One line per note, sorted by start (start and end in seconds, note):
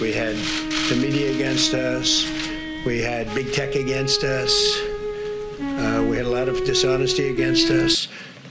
0.00 3.24 D#4
3.26 5.58 G#4
5.58 6.17 C#4
6.21 7.36 F#4
7.36 7.95 E4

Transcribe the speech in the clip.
We had the media against us. We had big tech against us. Uh, we had a lot of dishonesty against us.